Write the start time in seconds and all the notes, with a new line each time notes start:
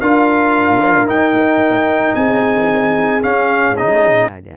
0.00 D4 F4 A#4 F5
1.05 D#4 G5
2.15 C4 G#4 G#5
3.22 C#4 F5
3.76 D#4 D#5